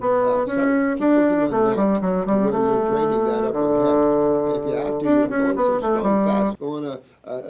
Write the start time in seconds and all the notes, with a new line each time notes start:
0.00 B3
0.46 C#4
0.99 D4
1.50 A3
1.75 G3
2.01 F#3
2.25 G3
2.50 A3
3.52 D3
5.03 D4
5.29 C#4
5.55 B3
5.81 A3
6.02 G3